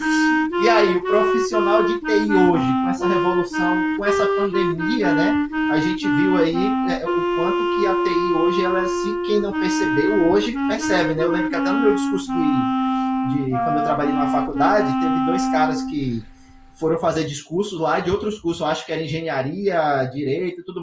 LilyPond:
\new Staff \with { instrumentName = "clarinet" } { \time 4/4 \tempo 4 = 120 dis'4 f'4 fis'4 f'4 | dis'8 d'8 c'4 f'4 dis'4 | g'4 f'8 dis'8 d'4 dis'4 | d'4 c'4 f'2~ |
f'2. dis'4~ | dis'4 cis'8 dis'8. f'16 dis'8 cis'4~ | cis'8 c'2~ c'8 ais4 | c'4 cis'8 c'2~ c'8 | }